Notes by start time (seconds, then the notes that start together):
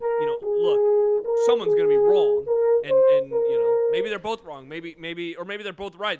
0.00 A#4
0.42 G#4
1.24 A#4
1.62 G#4
2.46 A#4
2.87 C5
3.31 A#4